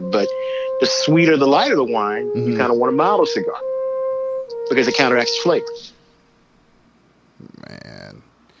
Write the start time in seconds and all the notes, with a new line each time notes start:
0.00 C5
1.34 C#5
1.82 G#4
2.68 A#4
3.57 C5
4.47 A#4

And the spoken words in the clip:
But the sweeter, the lighter the wine, you Mhm. kind of want a milder cigar because it counteracts flavor. Man,